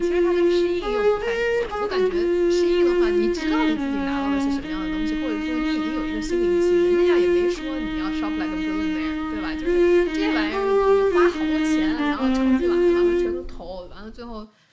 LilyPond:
\new Staff \with { instrumentName = "viola" } { \time 4/4 \tempo 4 = 143 f'2 gis'4 ais'4 | gis'8 fis'8 f'2. | dis'4 cis'2 dis'4~ | dis'2. f'4~ |
f'2 dis'2~ | dis'2. f'4 | dis'4 g'4. f'8 dis'4~ | dis'8 d'8 c'4 f'2 | }